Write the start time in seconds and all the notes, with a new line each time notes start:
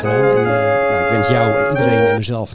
0.00 G#3 G#4 C5 F#5
0.22 F5
0.36 F#5
0.45 C#4 C#5 F5
1.74 C4 A#4 G5
1.99 A#3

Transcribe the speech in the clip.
gedaan. En eh, nou, ik wens jou en iedereen en mezelf